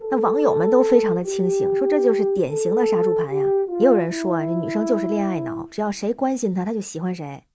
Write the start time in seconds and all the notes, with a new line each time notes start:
0.00 A4
1.23 G4
2.49 A4
3.28 G4
3.67 F4
4.07 E4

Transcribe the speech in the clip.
那网友们都非常的清醒，说这就是典型的杀猪盘呀。也有人说啊，这女生就是恋爱脑，只要谁关心她，她就喜欢谁。